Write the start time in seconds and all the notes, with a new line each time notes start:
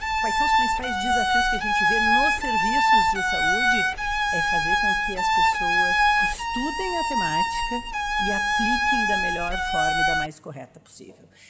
0.00 A5
0.83 F#5
1.60 G#5
2.40 A5
3.15 F#5
3.97 G#5
5.16 A5
5.54 G#5
6.37 A#5
7.92 G#5
9.51 F#5